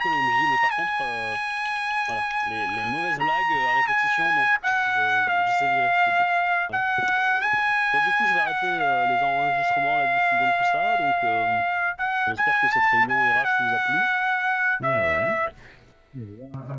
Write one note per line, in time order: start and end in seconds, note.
0.00 0.70 A#5
0.70 3.17 G#5
3.19 3.87 A#5
3.87 4.58 G#5
4.62 5.28 F#5
5.28 6.69 F5
6.72 7.41 F#5
7.41 8.46 G#5
8.46 8.79 F#5
8.79 11.96 F5
11.98 12.33 F#5
12.37 12.71 G#5
12.71 13.07 A5
13.08 13.43 G#5
13.44 14.82 F#5
14.82 15.52 E5